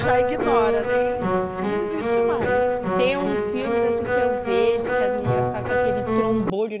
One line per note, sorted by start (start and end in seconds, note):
0.00 0.39 B3
0.42 0.83 A#3
0.83 1.22 B3
1.22 1.62 F#3
1.62 2.00 G#3
2.00 2.41 A#3
2.43 2.84 B3
2.84 3.24 F#3
3.24 3.64 G#3
3.64 4.05 A#3
4.06 4.44 B3
4.44 4.85 A#3
4.87 5.25 B3
5.25 5.66 B2
5.67 6.06 B3
6.06 6.47 A3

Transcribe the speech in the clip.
já ignora, nem, nem existe mais. Tem uns filmes assim que eu vejo que as meninas ficam com aquele trombolho,